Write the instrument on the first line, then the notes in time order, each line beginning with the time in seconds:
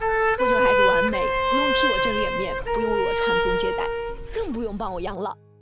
oboe
0.00 A4
0.38 B4
1.11 C5
2.65 A#4